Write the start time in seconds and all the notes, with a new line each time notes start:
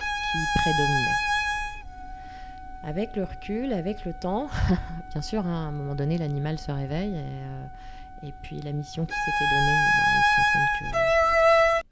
0.00 G#5
1.81 F#5
9.10 G#5
10.93 E5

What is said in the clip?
qui prédominait. Avec le recul, avec le temps, bien sûr, hein, à un moment donné, l'animal se réveille et, euh, puis la mission qui s'était donnée, eh ben, il se rend compte que